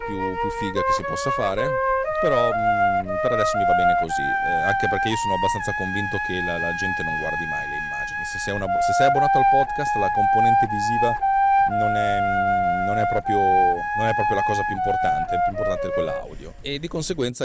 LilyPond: \new Staff \with { instrumentName = "flute" } { \time 4/4 \tempo 4 = 118 ais'4. c''8 cis''4 c''4 | dis''4 f''4 dis''4 f''4 | g''2 ais''4 gis''4~ | gis''1~ |
gis''4 f''4 g''4 gis''4 | g''4 gis''4 g''4 f''4~ | f''2 g''4 gis''4~ | gis''4 fis''4 f''8 dis''8 cis''4 | }